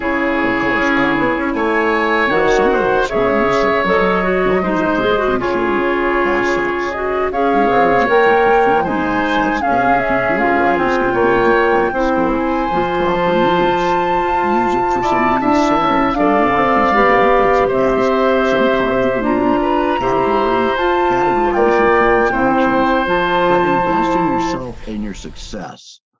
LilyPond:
<<
  \new Staff \with { instrumentName = "flute" } { \time 4/4 \tempo 4 = 78 cis''2 gis''4 fis''4 | e''4 dis''2 cis''4~ | cis''4 dis''8 f''4 g''4 gis''8~ | gis''8 f''8 e''8 f''8 g''2 |
gis''4 a''2.~ | a''4 f''2 e''4~ | e''4 ais''2 a''4 | g''2 a''2 | }
  \new Staff \with { instrumentName = "oboe" } { \time 4/4 gis'2 cis''4. c''8 | cis''2 c''4 gis'4~ | gis'4. cis''2 c''8~ | c''8 gis'2 cis''4 c''8~ |
c''2.~ c''8 d''8 | e''4 d''2 c''4~ | c''4. b'8 c''2 | d''4 c''2. | }
  \new Staff \with { instrumentName = "clarinet" } { \time 4/4 e'2. fis'4 | gis'4 a'8 fis'8 dis'8 gis'16 fis'16 f'4~ | f'4 fis'8 gis'4 ais'4 dis'8~ | dis'8 cis'4 f'2 e'8~ |
e'8 f'2.~ f'8 | e'4 a'4 g'2~ | g'4 f'4 g'4 f'4~ | f'4 e'4 f'4 e'4 | }
  \new Staff \with { instrumentName = "bassoon" } { \time 4/4 cis4 cis'8 b16 cis'16 a4 dis4 | cis4 fis4 gis4 cis4~ | cis4. cis'8 c'8 ais4 gis8~ | gis8 cis'4. c'8 ais4 c'8~ |
c'8 f2 f'4 e'8 | d'8 cis'8 d'8 c'8 b4 c'4~ | c'4 d'4 e'4 f'4 | ais4 c'4 f2 | }
>>